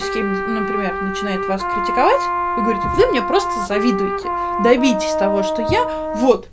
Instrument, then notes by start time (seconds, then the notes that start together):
trombone
0.00 G4
1.58 F4
3.69 G4
4.22 F4
4.76 D#4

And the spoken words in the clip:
схеме, например, начинает вас критиковать, вы говорите, вы мне просто завидуете. Добейтесь того, что я, вот,